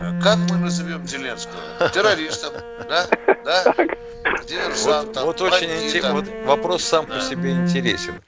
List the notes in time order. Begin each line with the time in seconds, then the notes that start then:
0.00 F3
1.10 A#3
4.60 A3
5.19 A#3
5.70 A3
6.01 G3
6.25 A3
6.80 A#3
7.08 C4
7.34 F3
7.90 F4